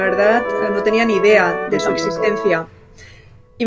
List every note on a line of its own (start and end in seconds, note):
0.00 0.20 B3
0.00 0.43 F#4
0.00 0.88 B4
0.00 0.86 D5
0.20 0.41 A3
0.44 0.86 G#3
0.44 1.29 E4
0.86 1.07 A3
0.86 1.72 A4
0.86 1.27 C#5
1.09 1.31 G3
1.27 1.74 F#3
1.27 1.72 F#4
1.27 1.70 D5
1.71 1.93 G#3
1.71 2.58 E4
1.71 2.36 B4
1.71 2.14 E5
1.93 2.15 E3
2.16 2.60 A3
2.16 2.58 C#5
2.38 2.59 A4